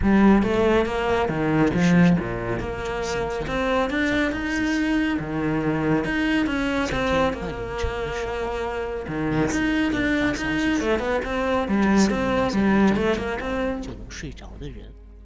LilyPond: \new Staff \with { instrumentName = "cello" } { \time 4/4 \tempo 4 = 139 g4 a4 ais4 dis4 | f4 ais,4 ais2 | c'4 d'4 dis'2 | dis2 dis'4 cis'4 |
c'4 ais2.~ | ais4 dis4 dis'4 d'4 | dis'4 a8 b8 c'4 g4 | c'4 g4 a8 ais8 c'4 | }